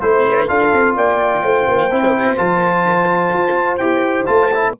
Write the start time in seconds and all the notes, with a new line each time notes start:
0.00 A3 E4 C5
0.28 B4
0.48 D4 F4 A4 F5
0.72 C4
0.96 A#3 D5 G5
1.43 A3 C5
1.67 A#3
1.91 C4 E4
2.37 F3 F4 A5
3.33 F4
3.77 E4 G4 G5
4.25 A3 F4 A5
4.54 E4